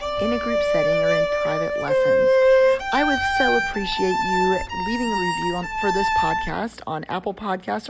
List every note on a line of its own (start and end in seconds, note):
0.00 1.87 D5
1.87 2.79 C5
2.79 3.73 G5
3.74 4.67 A5
4.69 5.62 A#5
5.62 6.56 A5